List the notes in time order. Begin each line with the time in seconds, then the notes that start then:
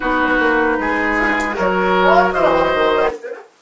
0.00 B3 D#4 F#4 B4
0.39 A#3
0.79 G#3 G#4
1.56 F#3 F#4 A#4 C#5
2.31 E3 C5 D#5
2.74 D#3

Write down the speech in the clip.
それで終わったらまた交代してね。